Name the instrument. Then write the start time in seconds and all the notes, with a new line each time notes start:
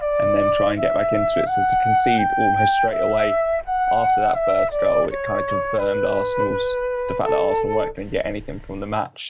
flute
0.00 D5
0.75 E5
1.46 F#5
2.18 G5
2.90 E5
3.64 F#5
4.34 E5
4.71 D5
5.10 C#5
5.78 B4
7.23 A4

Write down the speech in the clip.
and then try and get back into it. So to concede almost straight away after that first goal, it kind of confirmed Arsenal's the fact that Arsenal weren't going to get anything from the match.